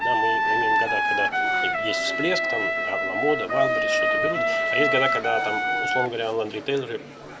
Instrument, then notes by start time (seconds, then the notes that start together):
trumpet
0.00 A5
0.86 G#5
1.32 F#5
1.74 E5
3.48 D#5
4.33 E5
5.23 F#5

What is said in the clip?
Да, мы имеем года, когда есть всплеск, там, Ламода, Wildberries что-то берут, а есть года, когда, там, условно говоря, онлайн-ритейлеры